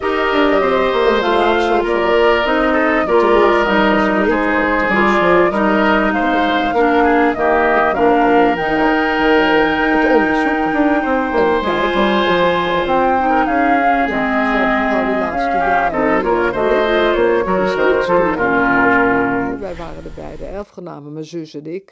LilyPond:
<<
  \new Staff \with { instrumentName = "flute" } { \time 4/4 \tempo 4 = 98 dis''2 f''4 d''4 | dis''4 d''4 dis''4 c''4 | d''4 dis''4 f''2 | dis''4 f''4 g''2~ |
g''2. gis''4~ | gis''4 g''4 f''4 dis''4~ | dis''4 f''4 dis''8 cis''8 dis''4 | cis''4 c''4 ais'2 | }
  \new Staff \with { instrumentName = "oboe" } { \time 4/4 ais'4 c''2 ais'4~ | ais'8 a'8 ais'2 gis'4~ | gis'4 ais'4 c''4 ais'8 gis'8 | g'4 ais'2.~ |
ais'2 c''2~ | c''4.~ c''16 ais'16 gis'2~ | gis'4. g'8 a'8 ais'8 c''4~ | c''8 ais'4 a'8 f'2 | }
  \new Staff \with { instrumentName = "clarinet" } { \time 4/4 g'2 f'2 | dis'4 f'4 dis'2 | f'4 dis'2 d'4 | ais4 d'4 dis'2~ |
dis'2. f'4~ | f'4. dis'4 cis'8 c'4~ | c'4 cis'4 dis'8 f'8 fis'8 f'8~ | f'8 fis'4 f'16 dis'16 cis'2 | }
  \new Staff \with { instrumentName = "bassoon" } { \time 4/4 dis'8 d'8 c'8 ais8 a4 ais4 | c'4 ais8 gis8 g4 gis4 | g8 f8 g4 gis4 ais4 | dis4 ais4 dis'4 dis4 |
dis'4. d'8 c'8 ais8 gis8 g8 | f4 c'4 cis'4 gis4~ | gis4 cis'4 c'8 ais8 a4 | ais8 fis8 dis8 f8 ais,2 | }
>>